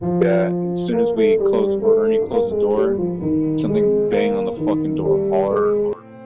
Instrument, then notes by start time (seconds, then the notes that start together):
tuba
0.01 F3
0.92 A#3
1.15 A3
1.38 G3
1.81 A3
2.32 A#3
2.50 G#3
2.76 G3
2.98 F3
3.21 D#3
3.68 G#3
4.11 A#3
4.57 D#3
5.03 G3
5.50 G#3